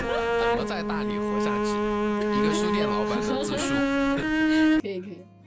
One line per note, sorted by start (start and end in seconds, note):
0.00 0.57 A#3
0.57 3.57 G#3
3.58 4.18 C#4
4.20 4.80 D#4